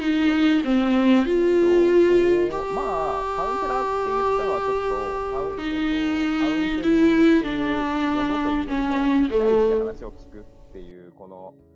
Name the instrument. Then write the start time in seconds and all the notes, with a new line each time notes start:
viola
0.00 D#4
0.64 C4
1.25 F4
2.51 G4
5.58 D#4
6.82 E4
7.43 D4
8.67 C#4
9.30 A3